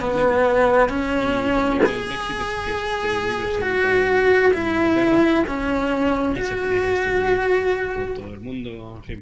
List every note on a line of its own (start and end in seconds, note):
0.00 0.89 B3
0.89 1.80 C#4
1.85 3.61 G#4
3.61 4.52 F#4
4.53 5.44 E4
5.47 6.35 C#4
6.35 8.17 F#4